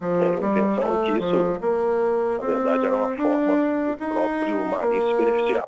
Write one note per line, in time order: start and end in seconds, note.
0.00 0.40 F3
0.40 0.80 G3
0.80 1.19 A3
1.19 1.59 F3
1.60 2.40 A#3
2.40 3.17 C4
3.17 3.97 D4
3.99 4.79 D#4
4.80 5.60 A#3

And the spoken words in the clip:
era uma invenção e que isso, na verdade, era uma forma do próprio Marinho se beneficiar.